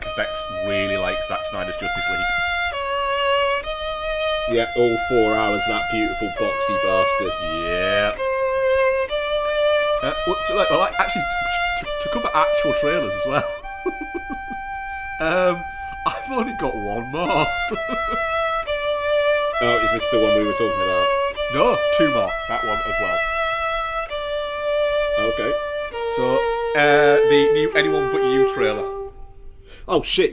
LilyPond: \new Staff \with { instrumentName = "violin" } { \time 4/4 \tempo 4 = 66 dis''2 f''4 cis''4 | dis''4 f''2 cis''4 | dis''4 c''4 d''4 dis''4 | f''4 d''2 g''4~ |
g''2. f''8 e''8~ | e''8 d''4 e''8 d''8 cis''4 d''8~ | d''8 e''2 d''4.~ | d''8 ais'4 a'4 g'4. | }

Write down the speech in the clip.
because Bex really likes Zack Snyder's Justice League. Yeah, all four hours that beautiful boxy bastard. Yeah. Uh, well, to, well, actually, to, to, to cover actual trailers as well. um, I've only got one more. Oh, is this the one we were talking about? no, two more. That one as well. Okay. So, uh, the new Anyone But You trailer. Oh shit,